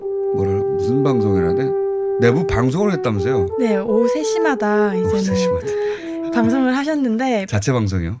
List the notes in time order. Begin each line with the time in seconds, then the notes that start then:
0.00 G4
2.78 F#4
3.15 G4
3.49 A4
3.87 B4
4.19 A4
4.55 G#4
4.90 A4
5.27 B4
5.62 G#4
5.97 E4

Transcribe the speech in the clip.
뭐라 무슨 방송이라네 내부 방송을 했다면서요. 네, 오후 3시마다 이제는 3시마다. 방송을 하셨는데 자체 방송이요.